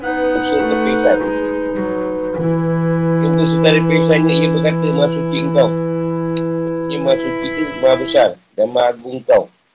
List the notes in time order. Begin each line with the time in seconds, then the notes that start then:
0.00 B3 D#4 B4 F#5
0.62 A3
1.17 G#3 G#5
1.76 F#3
2.37 E3 E4
7.10 E4